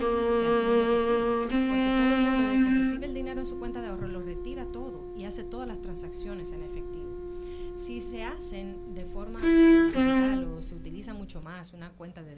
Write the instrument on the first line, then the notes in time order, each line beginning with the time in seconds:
viola
0.00 A#3
1.50 C4
2.97 F4
9.42 E4
9.94 C4